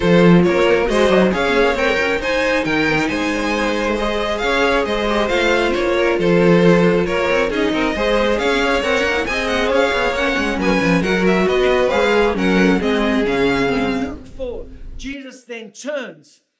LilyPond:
<<
  \new Staff \with { instrumentName = "violin" } { \time 4/4 \tempo 4 = 136 c''4 cis''4 dis''4 f''4 | g''4 gis''4 g''4 gis''4~ | gis''4 dis''4 f''4 dis''4 | f''4 cis''4 c''2 |
cis''4 dis''2 f''4 | fis''4 gis''8 fis''8 f''4 fis''4 | gis''4 fis''8 e''8 dis''4 f''4 | fis''4 dis''4 f''2 | }
  \new Staff \with { instrumentName = "violin" } { \time 4/4 a'4 ais'4 c''4 cis''4~ | cis''4 c''4 ais'4 c''4~ | c''2 cis''4 c''4~ | c''4. ais'8 a'2 |
ais'4 gis'8 ais'8 c''4 cis''4~ | cis''4 dis''4 cis''2 | b'4 ais'4 b'2 | ais'4 gis'2. | }
  \new Staff \with { instrumentName = "viola" } { \time 4/4 f'2 fis'4 gis'4 | ais'4 dis'2.~ | dis'4 gis'2~ gis'8 g'8 | f'1~ |
f'4 dis'4 gis'2 | ais'4 gis'2 cis'4~ | cis'4 fis'2 gis'4 | cis'4 c'4 cis'4 c'4 | }
  \new Staff \with { instrumentName = "cello" } { \time 4/4 f4 ais4 gis8 fis8 cis'4 | c'8 cis'8 dis'4 dis4 gis4~ | gis2 cis'4 gis4 | a4 ais4 f2 |
ais8 c'8 cis'8 c'8 gis4 cis'4 | c'8 ais8 c'4 cis'8 b8 ais8 gis8 | fis8 f8 fis4 b4 gis4 | fis4 gis4 cis2 | }
>>